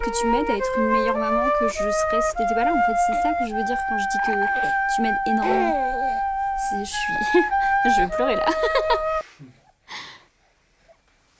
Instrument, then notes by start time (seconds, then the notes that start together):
flute
0.00 A#4
0.58 C5
1.14 D5
1.75 D#5
2.34 F5
3.48 G5
6.91 G#5
7.49 G5
8.08 D#5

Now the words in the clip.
que tu m'aides à être une meilleure maman que je serais si t'étais pas là. En fait, c'est ça que je veux dire quand je dis que tu m'aides énormément. Je suis. je vais pleurer là.